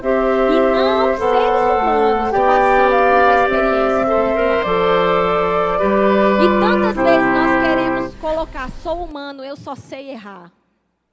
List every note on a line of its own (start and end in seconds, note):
0.00 1.15 C4
0.00 1.17 G4
0.00 2.32 C5
0.00 1.18 E5
1.17 1.76 B3
1.17 2.31 A4
1.17 2.31 F#5
1.76 2.33 A3
2.31 3.46 B3
2.31 4.04 G4
2.31 4.05 D5
2.31 2.89 G5
2.90 3.48 F5
3.46 4.62 C4
3.46 4.62 E5
4.06 4.35 A4
4.06 5.78 C5
4.35 4.63 A#4
4.62 5.80 F3
4.62 5.79 A4
4.62 6.93 D5
5.78 6.94 G3
5.78 6.37 G4
5.78 6.94 B4
6.38 6.93 F4
6.93 8.09 C3
6.93 8.08 E4
6.93 8.11 G4
6.93 8.11 C5